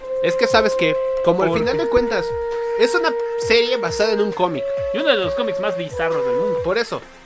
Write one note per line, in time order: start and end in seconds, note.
0.00 1.45 C5
1.45 4.41 A#4
4.44 5.91 C#5
5.91 6.65 B4